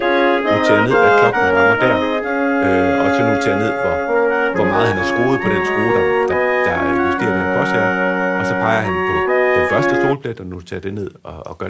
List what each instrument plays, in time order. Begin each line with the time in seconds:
0.00 bassoon C#4, horn F4, trumpet G#4, clarinet C#5
0.43 bassoon C4, horn D#4, clarinet D#5
0.65 trumpet A#4
0.88 bassoon A#3, horn G#4, trumpet C5, clarinet F5
1.09 bassoon G#3
1.31 bassoon A#3, horn C#4, trumpet A#4, clarinet F#5
1.54 clarinet F5
1.75 bassoon C4, horn D#4, clarinet D#5
2.00 trumpet G#4
2.20 horn C#4, bassoon C#4, clarinet F5
4.07 bassoon A#3, trumpet A#4
4.28 clarinet F#5
4.52 bassoon F3, trumpet G#4, clarinet G#5
4.72 bassoon D#3, trumpet F#4
4.95 bassoon C#3, horn F4, trumpet C#5
5.39 bassoon F#3, horn F#4, clarinet A#5
5.64 bassoon G#3
5.86 bassoon A#3
6.28 bassoon B3, trumpet D#5, clarinet G#5
6.74 bassoon C#4, horn F4, trumpet C#5
6.96 clarinet F#5
7.16 bassoon F#3, horn C#4, trumpet A#4
8.82 horn F#4, trumpet C#5, clarinet A#5
9.24 bassoon B3, trumpet D#5, clarinet G#5
9.69 bassoon C#4, horn F4, trumpet C#5
9.92 trumpet G#4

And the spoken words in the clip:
noterer ned, hvad klok man rammer der, øh, og så noterer ned, hvor, hvor meget han har skruet på den skrue, der, der, der justerer det her crosshair, og så peger han på den første solplet og noterer det ned og, og gør